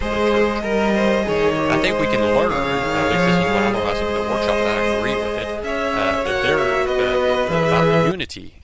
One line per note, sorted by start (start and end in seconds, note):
0.00 0.63 G#3
0.00 0.62 G#4
0.00 0.61 C5
0.00 2.49 D#5
0.62 1.25 G3
0.62 1.23 A#4
0.62 0.94 A#4
0.94 1.25 C5
1.23 1.88 D#3
1.23 1.54 G#4
1.23 1.87 C#5
1.57 1.85 G4
1.85 2.50 G#3
1.85 6.22 G#4
1.85 2.49 C5
2.49 2.82 C#3
2.49 3.73 C#5
2.49 3.73 F5
2.82 3.11 D#3
3.11 3.43 F3
3.46 3.77 G3
3.73 5.62 G#3
3.73 5.61 C5
3.73 5.61 D#5
5.62 6.25 C#4
5.62 6.84 C#5
5.62 6.24 E5
6.24 6.87 A#3
6.24 7.49 F#4
6.24 6.56 F#5
6.57 6.86 E5
6.84 7.48 B3
6.84 8.09 B4
6.84 7.49 D#5
7.48 8.10 E3
7.48 8.12 G#4
7.48 8.12 E5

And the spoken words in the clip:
the church. And uh, I think we can learn, at least this is what I learned up in the workshop, and I agree with it, uh, that there uh, the, about unity